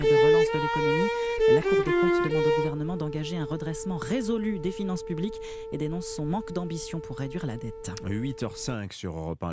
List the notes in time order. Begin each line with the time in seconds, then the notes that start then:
0.01 A4
0.47 A#4
1.38 A4
1.63 G4
1.86 F4
2.29 A#4
2.74 A4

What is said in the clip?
et de relance de l'économie l'économie. La Cour des comptes demande au gouvernement d'engager un redressement résolu des finances publiques et dénonce son manque d'ambition pour réduire la dette. 8h05 sur Europe 1.